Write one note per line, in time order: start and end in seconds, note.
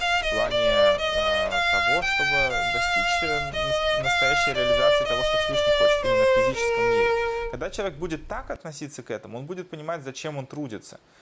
0.00 0.22 F5
0.22 0.47 D#5
0.50 0.98 D5
0.98 1.48 D#5
1.51 2.01 F5
2.01 2.50 G5
2.50 3.50 F5
3.52 4.03 D#5
4.03 4.53 F5
4.54 5.04 D5
5.05 5.53 D#5
5.53 6.02 D5
6.02 6.53 C5
6.53 7.54 A#4